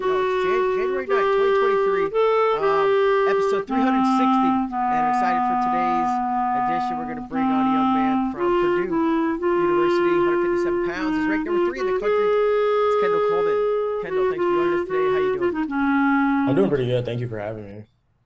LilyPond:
\new Staff \with { instrumentName = "clarinet" } { \time 4/4 \tempo 4 = 115 fis'2 g'2 | a'4 g'2 c'4~ | c'4 b2.~ | b2 c'2 |
f'4 e'4 f'2~ | f'4 dis'4 f'8 fis'8 gis'4~ | gis'2. fis'8 f'8~ | f'8 fis'4 f'16 dis'16 cis'2 | }